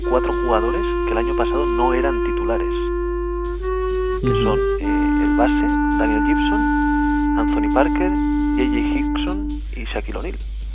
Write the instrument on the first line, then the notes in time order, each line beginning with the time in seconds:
clarinet
0.00 F4
3.59 F#4
4.21 G4
4.79 D4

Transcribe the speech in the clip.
cuatro jugadores que el año pasado no eran titulares, que son eh, el base, Daniel Gibson, Anthony Parker, J.J. Hickson y Shaquille O'Neal,